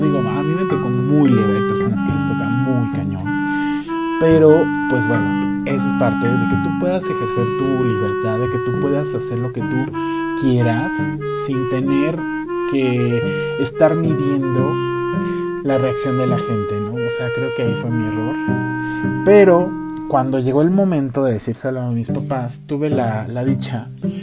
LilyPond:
\new Staff \with { instrumentName = "clarinet" } { \time 4/4 \tempo 4 = 94 fis'2 g'4 cis'4~ | cis'4 d'4 e'4 d'4~ | d'4 cis'2 fis'4~ | fis'2. dis'8 e'8~ |
e'8 dis'4 gis'8 fis'8 f'8 dis'8 f'8 | cis'16 gis'16 ais'4 gis'8 fis'8 f'4.~ | f'8 gis'2 ais'4. | dis'1 | }